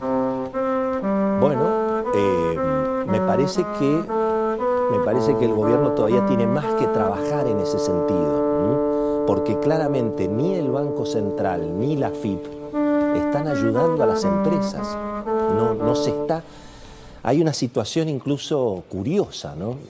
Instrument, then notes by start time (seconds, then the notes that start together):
bassoon
0.00 C3
0.52 C4
1.01 G3
1.53 A3
2.03 B3
2.54 C4
3.06 F#3
3.54 G#3
4.07 A3
4.57 B3
5.08 A2
5.60 D3
6.08 G3
6.61 A3
7.12 D3
12.71 D4
13.46 C#4
13.73 B3
13.97 A3
14.20 G3
14.76 G#3
15.24 A3
15.77 D3